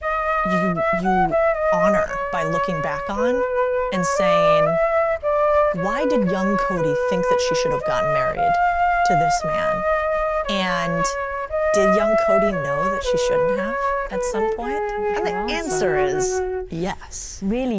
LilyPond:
\new Staff \with { instrumentName = "flute" } { \time 4/4 \tempo 4 = 115 dis''4. e''8 fis''8 e''8 dis''4 | cis''2 b'4. cis''8 | d''4 e''4 d''4 cis''8 b'8 | cis''4 b'2 dis''4 |
f''2 dis''2 | cis''2 dis''4 e''4 | cis''4 b'4 cis''4 b'8 a'8 | gis'2 fis'2 | }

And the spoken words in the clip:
you, you honor by looking back on and saying, why did young Codie think that she should have gotten married to this man? And did young Codie know that she shouldn't have at some point? And the answer? answer is Yes. Really?